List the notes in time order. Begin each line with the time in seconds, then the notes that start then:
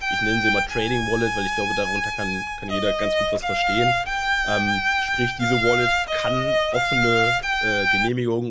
0.00 G5
0.69 G#5
2.68 D#5
3.42 F5
4.05 G5
5.39 F5
6.07 D#5
6.74 F5
7.42 G5